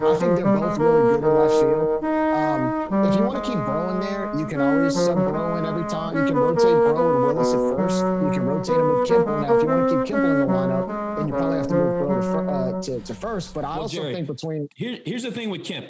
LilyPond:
\new Staff \with { instrumentName = "bassoon" } { \time 4/4 \tempo 4 = 149 dis8 f8 g8 gis8 ais4 dis4~ | dis4 dis'2~ dis'16 g8.~ | g16 gis2. cis'8.~ | cis'16 f8 fis8 gis2 cis'8 b16~ |
b16 ais4 b4 b,4 fis8.~ | fis4. b4 ais8 gis8 ais8 | c'4 cis'4 fis4 gis4 | cis4 f4 fis2 | }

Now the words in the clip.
I think they're both really good in left field. Um, if you want to keep Breaux in there, you can always sub Breaux in every time. You can rotate Breaux with Willis at first. You can rotate him with Kimple. Now, if you want to keep Kimple in the lineup, then you probably have to move Breaux to fir- uh, to, to first. But I Well, also Jerry, think between Here, here's the thing with Kemp.